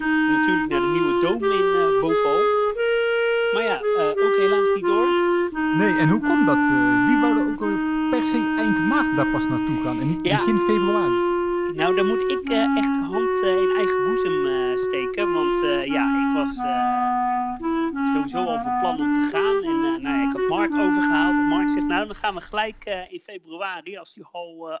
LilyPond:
\new Staff \with { instrumentName = "clarinet" } { \time 4/4 \tempo 4 = 87 dis'4 f'4 g'4 gis'4 | ais'4. gis'8 g'4 f'4 | dis'4 d'2 dis'4~ | dis'2. f'4~ |
f'4 fis'4 cis'4 fis'4~ | fis'2 f'4 cis'4 | b4. e'8 cis'8 b16 ais16 b8 d'8 | g'8 e'8 cis'8 fis'16 e'16 d'2 | }